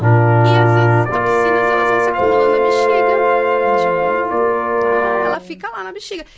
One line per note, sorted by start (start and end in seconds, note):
0.00 1.07 A#2
0.00 1.08 D4
0.00 1.08 F4
0.00 1.05 A#4
1.05 2.17 A#3
1.05 5.35 F4
1.05 2.15 A#4
1.05 2.12 D5
2.13 4.30 A3
2.13 4.29 C5
2.13 4.28 F5
4.29 5.35 A#3
4.29 5.35 A#4
4.29 5.35 D5